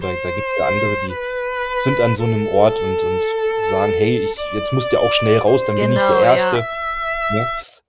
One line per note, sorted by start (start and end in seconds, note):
0.00 1.08 C5
1.08 2.17 B4
2.18 4.36 A4
4.36 5.45 D5
5.46 6.54 C5
6.54 7.63 E5